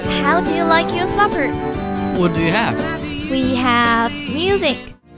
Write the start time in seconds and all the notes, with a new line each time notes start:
0.00 F#3 D4 A4 D5
0.22 C5
0.44 G3 G4 B4
0.89 C3 E4 A4
1.33 D3 D4 F#4
1.57 C4
1.74 G2 B3 D4 G4
2.19 C#3 A3 E4 A4
2.62 D3 D4 F#4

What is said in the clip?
How do you like your supper? What do you have? We have music.